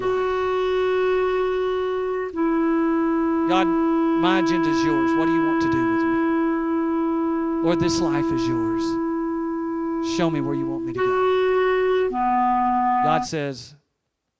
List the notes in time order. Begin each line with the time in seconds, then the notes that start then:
0.00 F#4
2.32 E4
10.95 F#4
12.10 B3